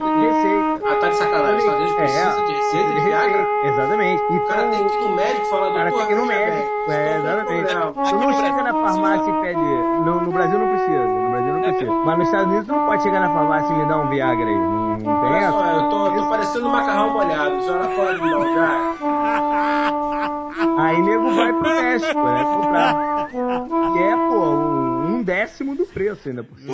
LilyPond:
\new Staff \with { instrumentName = "saxophone" } { \time 4/4 \tempo 4 = 76 dis'4 gis'2.~ | gis'1~ | gis'2 cis'4 dis'4 | e'4 fis'2 e'4 |
d'2 e'4 d'4~ | d'4 cis'4 fis'4 e'4 | d'2 e'2 | d'4. b8 e'2 | }